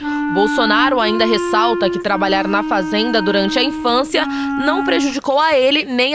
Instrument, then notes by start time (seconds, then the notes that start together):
clarinet
0.00 D4
0.99 F4
2.07 D#4
4.11 C#4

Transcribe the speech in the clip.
Bolsonaro ainda ressalta que trabalhar na fazenda durante a infância não prejudicou a ele nem